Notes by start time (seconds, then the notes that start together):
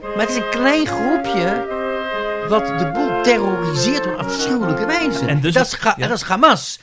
0.00 G#3 G#4 C5 D#5
0.83 C#4 F4 G#4 F5
1.22 G4 A#4
1.65 C4 C5 D#5
2.10 G#3 G#4
2.50 C#4 C#5 F5
2.92 A3 F4 C5
3.32 A#3 A#4 C#5
3.73 F3 A4 C5
3.96 D#4
4.16 F#3 C#4 A#4
4.36 D#3 F#4
4.58 F3 C4 F4 A4
4.79 C#4
4.87 D#4
4.97 A#2 C#4 A#4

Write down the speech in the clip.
Maar het is een klein groepje wat de boel terroriseert op een afschuwelijke wijze. En dus- dat, is Ga- ja. dat is Hamas.